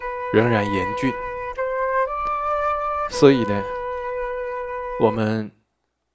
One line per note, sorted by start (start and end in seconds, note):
0.00 1.54 B4
1.57 2.06 C5
2.06 3.09 D5
3.11 5.18 B4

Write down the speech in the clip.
仍然严峻，所以呢。我们